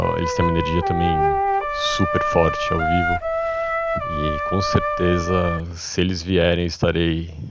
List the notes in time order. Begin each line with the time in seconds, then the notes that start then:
0.01 B4
0.81 G4
1.60 D5
2.78 F5
3.20 E5
3.99 D5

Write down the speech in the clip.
eles têm uma energia também super forte ao vivo. E com certeza, se eles vierem, estarei